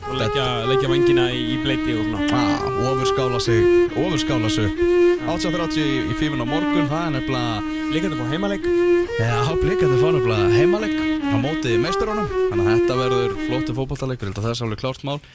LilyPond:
\new Staff \with { instrumentName = "viola" } { \time 4/4 \tempo 4 = 139 gis'4. g'8 f'4 dis'4~ | dis'4 d'4 g'2 | f'4 dis'2 f'4 | dis'2. d'4 |
dis'1 | f'4 ais'8 gis'8 fis'2 | f'4 dis'4 cis'8 dis'8 f'8 g'8 | gis'8 fis'8 f'4 g'4 dis'4 | }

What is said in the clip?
Og leggja, leggja vangina í, í bleiti og svona. Ah, Ofurskála sig Ofurskála sig upp. 18.30 í, í fífun á morgun Það er nefnilega Líkandi fór heimaleik Já, blikandi fá nefnilega heimaleg á móti meistarónum Þannig að þetta verður flottu fótballtaleikur Það er svolítið klárt mál.